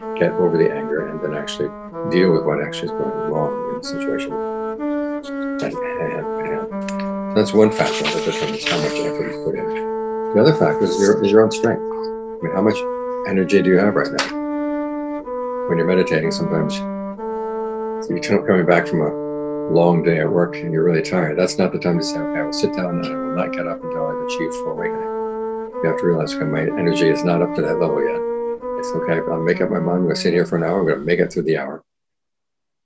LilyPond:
\new Staff \with { instrumentName = "bassoon" } { \time 4/4 \tempo 4 = 63 a4 gis4 e4 a8 b8 | cis'8 a8 d'8 cis'8 b8 a8 g4 | a4 d4 a2~ | a4 b4 cis'4 d'4 |
b4 g4 a4 d4~ | d2. d'4 | c'4 b4 a4 b8 cis'8 | d'4 ais4 b4 fis4 | }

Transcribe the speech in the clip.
get over the anger and then actually deal with what actually is going wrong in the situation at hand. So that's one factor that determines how much effort you put in. The other factor is your, is your own strength. I mean, how much energy do you have right now? When you're meditating, sometimes you're coming back from a long day at work and you're really tired. That's not the time to say, okay, I will sit down and I will not get up until I've achieved full awakening. You have to realize okay, my energy is not up to that level yet. It's okay. I'll make up my mind. I'm going to sit here for an hour. I'm going to make it through the hour.